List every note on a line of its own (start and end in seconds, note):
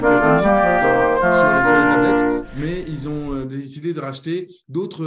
0.00 0.19 A#3
0.00 0.20 D4
0.00 0.42 F4
0.00 0.82 D5
0.19 0.39 A3
0.19 0.41 C4
0.41 0.61 G3
0.41 1.20 A#3
0.41 1.20 G4
0.62 0.80 F3
0.80 1.21 D#3
0.80 1.62 C5
1.20 1.62 F3
1.20 1.61 A3
1.20 2.41 F4
1.62 2.43 A#2
1.62 2.44 D4
1.62 2.43 A#4